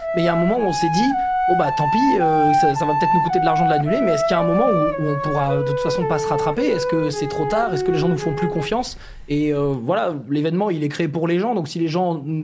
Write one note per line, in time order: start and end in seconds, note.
0.00 0.55 E5
0.57 1.12 G#5
1.12 1.63 F#5
1.63 2.17 A5
2.18 2.73 G5
2.74 3.28 A5
3.28 3.82 F#5
3.85 4.39 E5
4.39 4.91 D5
4.91 5.46 C#5
5.47 6.00 B4
6.00 6.55 A4
6.56 7.10 B4
7.11 7.62 G#4
7.62 8.16 F#4
8.17 8.71 G#4